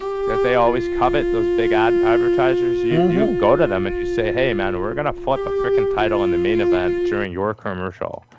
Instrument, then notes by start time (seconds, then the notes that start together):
viola
0.00 G4
0.64 F4
5.33 G4
5.97 F4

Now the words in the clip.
that they always covet. Those big ad advertisers. You you Mhm. go to them and you say, "Hey, man, we're gonna flip a freaking title in the main event during your commercial.